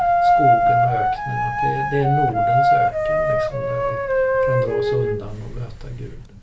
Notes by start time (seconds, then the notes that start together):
0.00 F5
0.86 F#5
1.15 G#5
2.02 F#5
2.32 F5
2.91 D#5
3.50 C#5
4.08 C5
4.66 G#4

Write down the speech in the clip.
skogen och öknen. Att det, det är Nordens öken liksom, där vi kan dra oss undan och möta Gud.